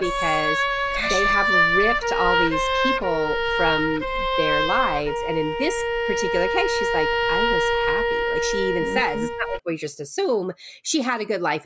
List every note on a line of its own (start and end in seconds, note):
0.00 1.01 C#5
1.01 2.01 D5
2.01 2.50 A#4
2.50 3.00 C5
3.02 4.00 A#4
4.00 5.01 C5
5.05 9.59 A#4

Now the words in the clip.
because they have ripped all these people from their lives. And in this particular case, she's like, I was happy. Like she even says, it's not like we just assume she had a good life